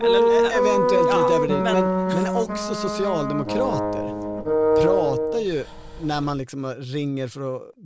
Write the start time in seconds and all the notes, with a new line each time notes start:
0.00 A#3
0.51 B3
1.47 F#3
2.47 G#3
3.44 G#2
4.44 D#3